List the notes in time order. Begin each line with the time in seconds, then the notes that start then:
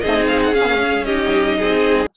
0.00 C4 D#4 G#4 D#5
0.26 F5
0.43 F#5
0.51 C#4 F5
1.04 D#4 G4 D#5
1.58 C4 G#4